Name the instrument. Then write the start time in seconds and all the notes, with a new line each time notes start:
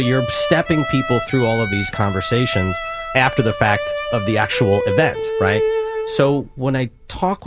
violin
0.00 D5
0.66 E5
1.28 F#5
1.92 E5
3.21 D5
4.51 B4
5.13 A4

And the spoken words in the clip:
you're stepping people through all of these conversations after the fact of the actual event, right? So when I talk